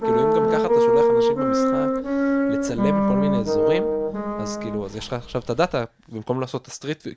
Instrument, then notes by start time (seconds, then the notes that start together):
bassoon
0.00 A3
0.67 A#3
1.34 C4
2.02 C#4
2.76 G3
3.44 D#3
4.12 G#3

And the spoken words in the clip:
כאילו, אם גם לא. ככה אתה שולח אנשים במשחק לצלם כל מיני אזורים, אז כאילו, אז יש לך עכשיו את ה data, במקום לעשות את ה Street View,